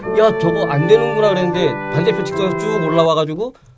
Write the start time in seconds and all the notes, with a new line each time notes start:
0.00 F#3 A3 A4 D5
0.41 E3
0.76 D3 D4 G4
1.16 F#4
1.53 G3 G4 B4
1.92 F3
2.30 E3 E4 C5